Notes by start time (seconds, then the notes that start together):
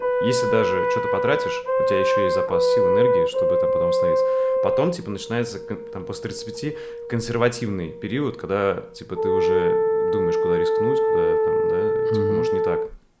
0.00 B4
1.64 C5
2.48 B4
3.33 C5
4.99 A#4
9.14 A4